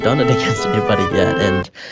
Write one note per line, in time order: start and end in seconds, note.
0.00 0.54 A3
0.00 0.54 C4
0.00 0.54 A4
0.00 0.81 E5
0.54 1.10 G#3
0.54 1.08 B3
0.54 1.09 B4
0.86 1.11 D5
1.08 1.63 A3
1.08 1.63 C4
1.08 1.38 E4
1.08 1.63 C5
1.38 1.63 F#4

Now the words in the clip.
done it against anybody yet. And